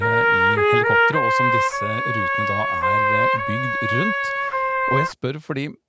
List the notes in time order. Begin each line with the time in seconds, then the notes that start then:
0.01 A#4
0.57 G#4
0.83 A#4
1.13 C5
1.71 C#5
2.82 C5
3.37 C#5
4.52 C5